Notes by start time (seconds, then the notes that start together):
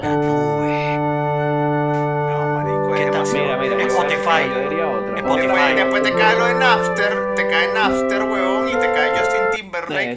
0.00 D3 D4 A4 F#5
2.61 G3 B4 D5
3.49 G4
5.22 C4 C5 E5
6.09 F3 A4 D5
6.96 G3 G4 B4
7.82 C4 C5 E5
8.69 B3 A4 F5
9.14 A3